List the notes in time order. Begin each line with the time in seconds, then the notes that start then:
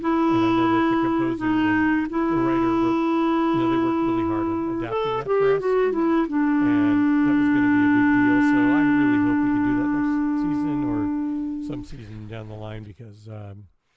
0.00 E4
1.37 D#4
2.09 E4
4.88 A4
5.25 G4
5.59 F#4
5.91 E4
6.27 D4